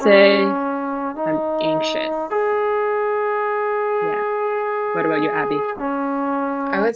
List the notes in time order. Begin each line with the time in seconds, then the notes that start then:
0.00 C#4
1.15 D#4
2.30 G#4
5.78 C#4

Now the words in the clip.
say I'm anxious. Yeah. What about you, Abby? I would